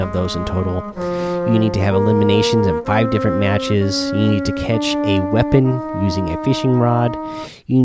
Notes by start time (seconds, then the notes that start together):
0.00 G#3
0.95 F3
1.89 A#3
2.83 C4
3.78 C#4
4.69 D4
5.62 D#4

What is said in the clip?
of those in total. You need to have eliminations in five different matches. You need to catch a weapon using a fishing rod. You